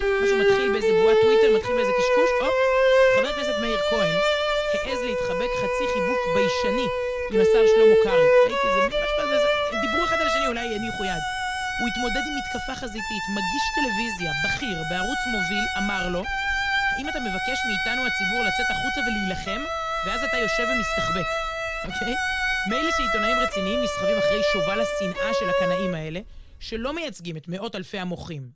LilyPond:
\new Staff \with { instrumentName = "violin" } { \time 4/4 \tempo 4 = 74 g'4 a'4 b'4 c''4 | d''2 b'2~ | b'4 a'4 b'8 cis''8 d''4 | e''4 fis''2. |
a''4. g''8 fis''2 | g''4 fis''2. | e''2. fis''4 | e''4 d''2 cis''4 | }